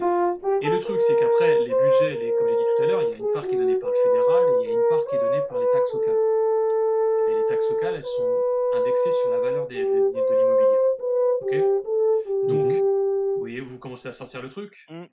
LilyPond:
\new Staff \with { instrumentName = "horn" } { \time 4/4 \tempo 4 = 142 f'4 g'8 a'8 ais'2 | c''4 ais'2~ ais'8 gis'8 | fis'4 b'2 ais'4 | cis''4 b'4 a'2~ |
a'2. b'4~ | b'2. g'4 | c''2 b'4 g'4 | a'4 g'2. | }